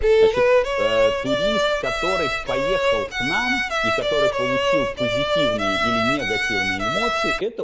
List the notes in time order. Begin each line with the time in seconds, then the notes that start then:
0.02 A4
0.33 B4
0.64 C#5
1.25 D5
1.83 E5
2.46 C#5
3.11 F#5
3.70 E5
4.01 D5
4.32 C#5
4.97 D5
5.58 E5
6.19 F#5
6.79 E5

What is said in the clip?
Значит, э, турист, который поехал к нам и который получил позитивные или негативные эмоции, это